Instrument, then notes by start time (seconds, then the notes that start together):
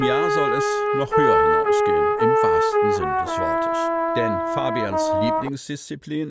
trombone
0.00 G#4
1.11 A4
1.65 G#4
2.18 A4
2.71 G#4
3.00 F#4
3.27 E4
4.90 D#4